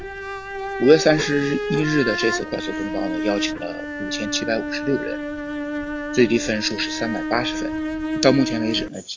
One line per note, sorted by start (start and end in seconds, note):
0.00 1.18 G4
1.22 1.81 G#4
1.81 2.39 F4
2.39 3.56 D#4
3.58 6.52 D4
6.52 8.87 D#4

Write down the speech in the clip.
五月三十一日的这次快速通道呢，邀请了五千七百五十六人，最低分数是三百八十分。到目前为止呢，